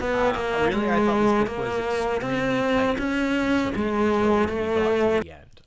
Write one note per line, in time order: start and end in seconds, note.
0.00 0.34 B3
0.34 0.72 A#3
0.73 1.46 G#3
1.46 2.21 A#3
2.21 2.96 C4
2.98 3.73 C#4
3.75 4.48 G#3
4.48 5.22 A3